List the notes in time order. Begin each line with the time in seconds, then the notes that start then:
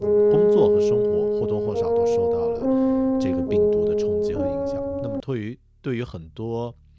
0.00 G#3
1.73 A#3
2.61 C4
3.46 G#3
4.35 C#4